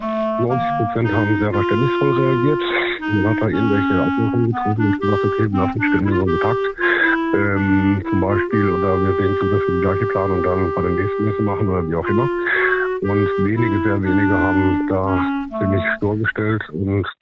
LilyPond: \new Staff \with { instrumentName = "clarinet" } { \time 4/4 \tempo 4 = 120 a4 ais4 dis'4 f'4~ | f'2 dis'4 cis'4~ | cis'4 b8 d'8 g'4 c'8 d'8 | e'16 f'16 g'4 f'8 e'4 d'4 |
e'8 f'8 g'2.~ | g'1 | f'4 fis'4 g'4 e'4 | d'2 cis'4 a4 | }